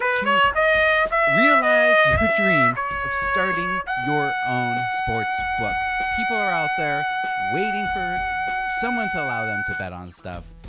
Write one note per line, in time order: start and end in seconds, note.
0.00 0.24 B4
0.24 0.52 C#5
0.54 1.09 D#5
1.10 1.62 E5
1.62 2.17 D#5
2.17 2.72 E5
2.75 3.85 C#5
3.86 9.88 F#5